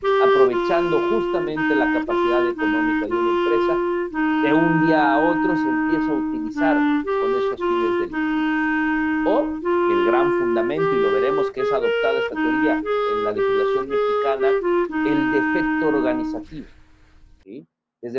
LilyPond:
\new Staff \with { instrumentName = "clarinet" } { \time 4/4 \tempo 4 = 117 g'4 f'2 dis'4 | f'4 dis'4 f'2 | dis'1~ | dis'8. d'4 g'4 f'4 dis'16~ |
dis'2~ dis'8. f'4~ f'16~ | f'4 g'4. gis'8 ais'4 | dis'4 gis'4 g'4 gis'4 | g'8 f'8 dis'2. | }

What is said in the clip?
aprovechando justamente la capacidad económica de una empresa, de un día a otro se empieza a utilizar con esos fines delictivos. O el gran fundamento, y lo veremos que es adoptada esta teoría en la legislación mexicana, el defecto organizativo. Desde